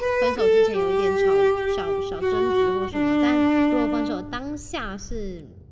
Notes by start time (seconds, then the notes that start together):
0.00 B4
0.37 A4
0.74 G4
2.20 F#4
2.91 D4